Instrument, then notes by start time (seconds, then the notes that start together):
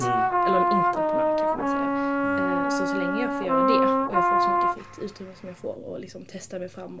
trombone
0.00 F#4
0.31 F4
0.94 D#4
1.58 C#4
3.47 C4
4.13 F4